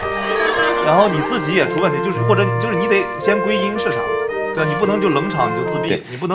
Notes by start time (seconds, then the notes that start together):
0.00 G3 G4 A#4 D#5
0.26 A3
0.52 A#3 F4 D5
1.07 D#3 G4 C5
1.60 F3 F4 A4
2.11 A#2 A#4 D5
2.67 A#3
3.18 A3 C5
3.74 A#3 A#4 D5
4.05 A3
4.28 G3 D#4 D#5
4.56 F3 F4 D5
4.81 D#3 G4 C5
5.37 F3 F4 A4
5.64 D#4